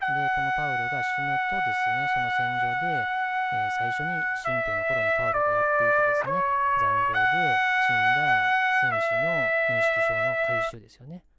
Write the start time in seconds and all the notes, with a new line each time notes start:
0.00 F#5
4.44 E5
5.33 D5
6.25 C#5
7.14 F#5
8.91 E5